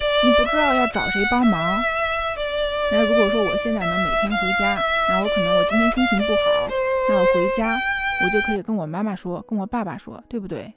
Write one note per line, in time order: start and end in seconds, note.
0.00 0.45 D5
0.45 0.92 E5
0.93 1.40 F#5
1.42 2.36 E5
2.36 3.79 D5
3.81 4.28 E5
4.30 4.76 F5
4.76 5.23 E5
5.24 5.69 D5
5.69 5.93 E5
5.97 6.19 F5
6.19 6.66 D5
6.69 7.62 C5
7.62 8.56 G5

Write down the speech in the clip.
你不知道要找谁帮忙。那如果说我现在能每天回家，那我可能我今天心情不好，那我回家。我就可以跟我妈妈说，跟我爸爸说，对不对？